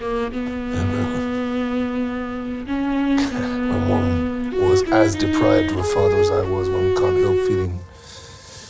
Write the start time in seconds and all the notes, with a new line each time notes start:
0.00 A#3
0.32 B3
2.66 C#4
3.31 B3
4.52 F#4
4.86 E4
5.13 D#4
5.79 G#4
6.43 F#4